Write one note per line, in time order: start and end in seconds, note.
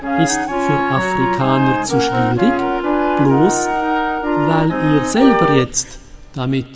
0.00 0.47 C#3
0.00 0.23 C#4
0.00 0.47 G#4
0.00 0.27 F5
0.25 0.48 D#4
0.25 0.47 F#5
0.47 0.95 C#4
0.47 0.95 F4
0.47 1.39 C#5
0.47 0.94 G#5
0.95 1.41 F#3
0.95 1.16 F#4
0.95 1.41 A#5
1.16 1.39 F4
1.39 1.88 G#3
1.39 1.86 D#4
1.39 1.86 C5
1.39 1.88 G#5
1.86 2.10 A#3
1.86 2.10 C#4
1.86 2.34 A#4
1.86 2.35 F#5
2.10 2.34 C4
2.10 2.34 D#4
2.34 2.81 C#4
2.34 3.75 F4
2.34 2.60 G#4
2.34 2.56 F5
2.56 2.82 A#4
2.56 2.80 F#5
2.81 3.28 D4
2.81 3.28 B4
2.81 3.30 G#5
3.28 4.21 D#4
3.28 4.68 A#4
3.28 4.23 F#5
3.76 4.22 D#4
4.21 4.68 D4
4.21 4.66 F4
4.21 4.68 A#5
4.66 5.15 C4
4.66 5.13 D#4
4.66 5.15 D#5
4.66 5.14 G#5
5.14 5.63 A#3
5.14 5.65 G4
5.14 5.66 D5
5.14 5.61 G5